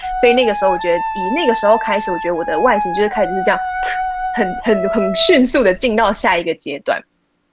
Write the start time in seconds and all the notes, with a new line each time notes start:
0.00 F#5
0.40 G#5
0.77 A5
2.32 G#5
3.09 F#5
4.64 E5